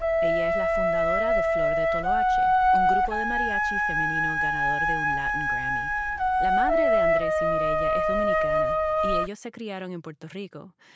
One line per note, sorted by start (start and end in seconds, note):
0.00 2.03 E5
2.03 3.06 F#5
3.09 6.18 G#5
6.18 6.69 F#5
6.69 7.19 E5
7.19 9.26 D#5